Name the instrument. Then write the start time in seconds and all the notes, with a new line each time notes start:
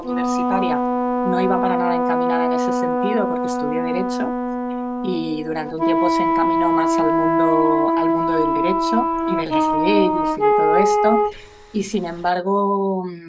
saxophone
0.00 B3
5.74 E4
9.46 D#4
10.37 G#4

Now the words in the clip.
universitaria, no iba para nada encaminada en ese sentido porque estudié Derecho y durante un tiempo se encaminó más al mundo, al mundo del derecho y de las leyes y de todo esto. Y sin embargo,